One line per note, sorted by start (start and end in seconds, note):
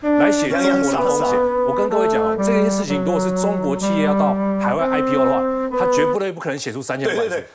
0.02 0.48 D4
0.48 0.96 C#4
0.96 1.89 B3
1.89 2.36 A3
2.36 2.84 G3
2.88 3.80 F#3
3.80 4.75 G3
4.77 5.70 C4
5.70 6.16 B3